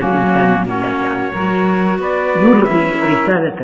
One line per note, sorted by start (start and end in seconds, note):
0.00 0.65 F#3
0.00 0.66 A#3
0.00 0.66 C#4
0.00 0.67 F#4
0.65 1.32 A#3
0.65 1.32 C#4
0.65 1.32 F#4
0.65 2.01 C#5
1.32 1.98 F#3
1.32 2.66 F#4
1.32 1.99 A#4
1.98 2.65 B3
1.98 2.97 B4
1.98 2.63 D5
2.63 3.32 C#4
2.63 3.32 E4
2.63 3.30 E5
2.97 3.31 A#4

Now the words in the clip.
الإنسان لله عز وجل. يلغي رسالة